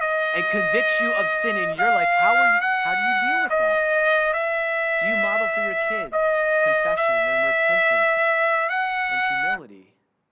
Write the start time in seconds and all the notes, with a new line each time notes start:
0.00 D#5
1.78 F5
2.60 F#5
3.49 D#5
4.33 E5
6.12 D#5
6.96 E5
8.69 F#5